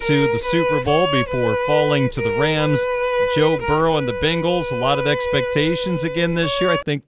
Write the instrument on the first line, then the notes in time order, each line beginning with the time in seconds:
violin
0.00 A#4
0.42 B4
0.86 C#5
1.26 B4
2.17 A#4
2.56 B4
3.59 A#4
3.85 B4
6.41 C#5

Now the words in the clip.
to the Super Bowl before falling to the Rams. Joe Burrow and the Bengals, a lot of expectations again this year. I think